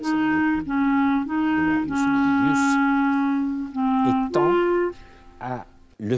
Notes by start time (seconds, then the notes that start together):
0.00 D#4
0.65 C#4
1.26 D#4
1.86 C#4
3.72 C4
4.30 F4